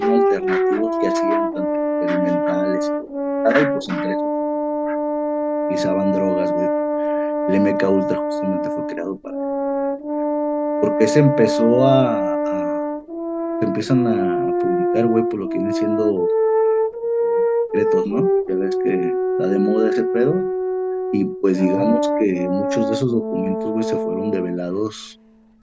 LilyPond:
\new Staff \with { instrumentName = "horn" } { \time 4/4 \tempo 4 = 78 g'8 fis'8 e'4 d'2 | cis'4 d'2.~ | d'1 | cis'4 d'2.~ |
d'4 e'4 f'2 | e'4 a'4 ais'4 a'8 g'8 | fis'1 | d'4 cis'4 a2 | }